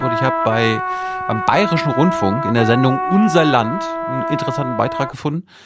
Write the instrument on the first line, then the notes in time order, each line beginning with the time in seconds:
trombone
0.00 E4
0.49 F#4
1.54 E4
2.56 F#4
3.59 E4